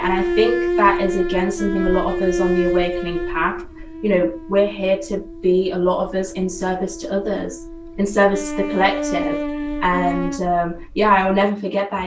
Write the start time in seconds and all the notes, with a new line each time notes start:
0.00 F4
1.56 E4
2.06 F4
3.62 E4
8.32 D4
9.90 C#4